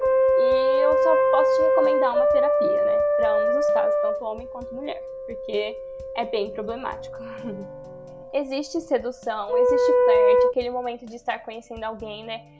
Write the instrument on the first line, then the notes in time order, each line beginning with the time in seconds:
horn
0.00 C5
2.12 D5
4.22 C5
9.48 B4